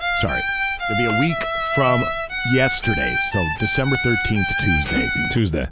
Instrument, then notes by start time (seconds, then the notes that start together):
violin
0.00 F5
0.28 G5
0.79 F5
1.29 E5
2.28 F#5
2.81 G5
3.31 A5
3.58 G5
3.83 F#5
4.34 G5
4.85 F#5